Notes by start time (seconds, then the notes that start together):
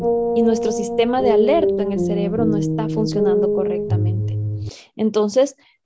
0.00 A#3
1.20 G#3
1.58 G3
1.95 F3
2.37 D#3
3.13 G#3
3.89 G#2